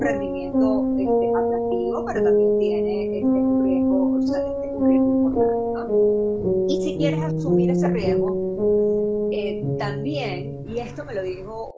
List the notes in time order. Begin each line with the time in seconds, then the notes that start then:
0.00 C#4
0.52 C4
1.05 A#3
2.14 G#3
3.21 C4
4.27 C#4
4.79 C4
5.35 A#3
5.87 G#3
6.43 F#3
6.95 D#3
7.46 F3
8.04 F#3
8.57 G#3
9.62 C#3